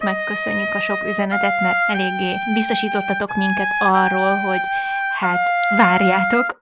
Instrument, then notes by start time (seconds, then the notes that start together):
trumpet
0.00 D#5
1.30 F5
1.94 G5
3.27 G#5
3.93 G5
5.21 F5